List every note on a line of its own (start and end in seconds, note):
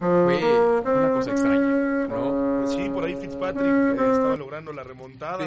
0.01 0.40 F3
0.40 0.82 A#3
0.84 1.26 C4
1.26 2.08 C#4
2.08 3.54 C#3
3.54 3.95 C#4
3.96 4.36 C4